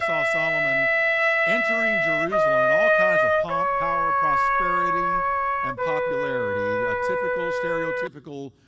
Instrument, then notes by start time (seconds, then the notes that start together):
trumpet
0.00 E5
2.31 D#5
3.49 C#5
5.77 B4